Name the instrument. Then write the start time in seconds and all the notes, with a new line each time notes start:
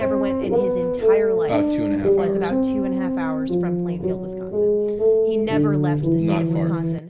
tuba
0.00 C4
0.51 B3
1.00 A3
1.50 D4
2.02 G3
2.49 C4
3.48 F3
4.02 F#3
4.51 G#3
4.99 A3
5.49 D3
6.03 E3